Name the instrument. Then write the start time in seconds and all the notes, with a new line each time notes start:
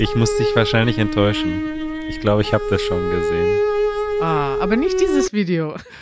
viola
0.03 G#4
0.81 D#4
2.43 G#4
4.85 F#4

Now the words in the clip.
Ich muss dich wahrscheinlich enttäuschen. Ich glaube, ich habe das schon gesehen. ah, aber nicht dieses Video.